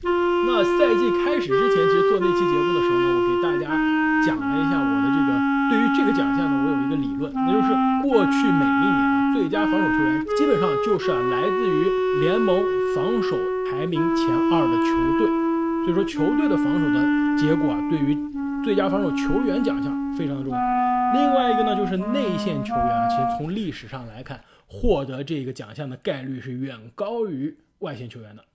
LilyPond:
\new Staff \with { instrumentName = "clarinet" } { \time 4/4 \tempo 4 = 82 f'2 g'4 f'4~ | f'4 dis'4 cis'2~ | cis'2 c'4 cis'4~ | cis'4 dis'4 gis'4 fis'4~ |
fis'2. e'4~ | e'2 d'2~ | d'4 cis'2. | b2 gis4 ais4 | }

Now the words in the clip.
那赛季开始之前，其实做那期节目的时候呢，我给大家。讲了一下我的这个对于这个奖项呢，我有一个理论，那就是过去每一年啊，最佳防守球员基本上就是啊来自于联盟防守排名前二的球队，所以说球队的防守的结果啊，对于最佳防守球员奖项非常的重要。另外一个呢，就是内线球员啊，其实从历史上来看，获得这个奖项的概率是远高于外线球员的。